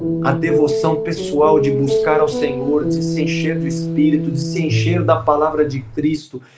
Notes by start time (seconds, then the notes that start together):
0.00 E3
0.46 A3
1.16 F#3
1.42 G#3
1.86 A3
2.31 B3
2.81 E3
4.68 A2